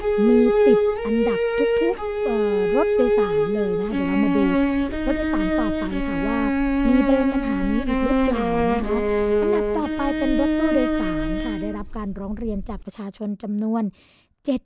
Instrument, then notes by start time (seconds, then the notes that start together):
viola
0.00 G#4
0.96 A#4
1.97 G#4
3.91 C#4
4.91 D#4
5.90 C#4
7.86 C4
8.34 A#3
8.85 G#3
9.83 D#4